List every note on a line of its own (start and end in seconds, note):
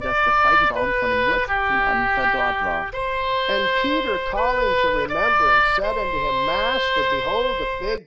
0.00 0.72 D5
0.75 1.47 B4
1.47 2.92 G4
2.92 4.36 C5
4.36 5.08 B4
5.09 5.81 D5
5.83 7.98 C5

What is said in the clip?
dass der Feigenbaum von den Wurzeln an verdorrt war. And Peter, calling to remembrance, said unto him, Master, behold, the fig